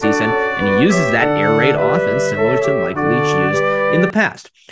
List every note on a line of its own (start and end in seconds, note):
0.00 0.29 D4
0.00 0.88 F#4
0.00 0.56 A4
0.00 0.89 D5
0.29 0.58 C#4
0.58 1.19 B3
0.58 0.88 B4
0.88 1.18 G4
0.88 1.18 C#5
0.88 1.18 E5
1.18 1.78 D3
1.18 1.77 A4
1.18 2.33 D5
1.18 1.77 F#5
1.77 2.37 G3
1.77 2.35 B4
1.77 2.95 E5
2.33 2.92 A3
2.33 2.62 A4
2.33 2.92 C#5
2.62 2.91 G4
2.92 3.51 D3
2.92 3.53 F#4
2.92 3.50 A4
2.92 4.10 D5
3.50 4.10 G3
3.50 4.10 G4
3.50 4.09 B4